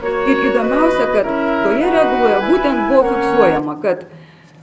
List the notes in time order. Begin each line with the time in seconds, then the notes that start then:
0.00 A#3 F#4 C#5
0.60 B3 B4 D#5
1.22 C#4 E4 A#4 E5
1.79 D#4 F#4 B4 F#5
2.40 E4 G#5
2.99 A#3 C#4 C#5 F#5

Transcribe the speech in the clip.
Ir įdomiausia, kad toje reguloje būtent buvo fiksuojama, kad